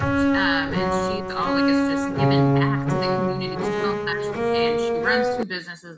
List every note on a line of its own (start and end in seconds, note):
0.00 0.71 C#4
0.72 1.43 F#3
1.43 2.15 C#4
2.17 2.88 C#3
2.88 3.60 F#3
3.62 4.34 G#3
4.35 5.03 A#3
5.03 5.40 B3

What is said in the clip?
Um, and she's always just given back to the community so much. And she runs two businesses.